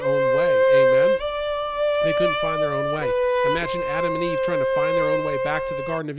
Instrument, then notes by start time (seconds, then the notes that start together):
violin
0.00 C5
1.19 D5
3.00 B4
3.62 C5